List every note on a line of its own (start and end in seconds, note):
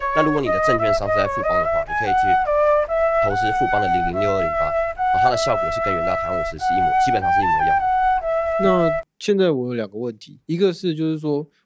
0.00 0.41 C#5
0.44 0.78 D#5
0.78 0.99 E5
1.05 1.23 D#5
1.23 1.43 C#5
1.43 1.63 D#5
1.64 1.84 E5
1.87 2.05 G#5
2.05 2.45 F#5
2.45 2.86 D5
2.88 3.29 E5
3.29 4.11 F#5
4.12 4.94 E5
4.96 5.30 F#5
5.30 6.54 E5
6.58 7.20 F#5
7.21 7.41 G5
7.41 7.59 A5
7.59 7.79 G5
7.79 8.20 F#5
8.21 9.03 E5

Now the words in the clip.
那如果你的证券商是在富邦的话，你可以去投资富邦的零零六二零八啊，它的效果是跟元大台湾五十是一模，基本上是一模一样的。那现在我有两个问题，一个是就是说，